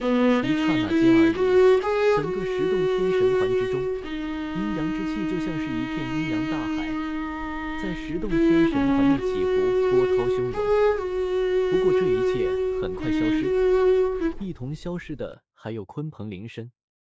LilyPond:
\new Staff \with { instrumentName = "viola" } { \time 4/4 \tempo 4 = 134 b4 dis'4 e'4 fis'4 | gis'4 fis'2.~ | fis'4 dis'2.~ | dis'1~ |
dis'2~ dis'8 e'4 cis'8~ | cis'8 fis'2. gis'8~ | gis'8 fis'2.~ fis'8~ | fis'4 dis'4 fis'4.~ fis'16 e'16 | }